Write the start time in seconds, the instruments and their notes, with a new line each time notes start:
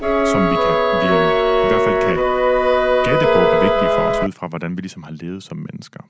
0.00 bassoon C#4, clarinet G#4, oboe C#5, flute E5
0.54 bassoon B3
1.04 bassoon A#3, clarinet F#4
2.14 bassoon B3, oboe B4, flute D#5
3.19 bassoon A#3, clarinet G#4, flute E5
3.75 bassoon G#3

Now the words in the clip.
som vi, kan, vi i hvert fald kan gætte på, er vigtige for os, ud fra hvordan vi ligesom har levet som mennesker.